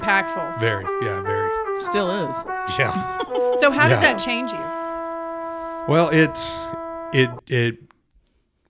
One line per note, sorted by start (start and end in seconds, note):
0.00 0.82 E4
0.84 1.24 G4
1.24 1.65 A4
1.65 1.85 G4
1.85 2.04 F4
2.04 2.45 E4
2.47 3.27 F#4
3.27 3.67 B3
3.67 7.37 E4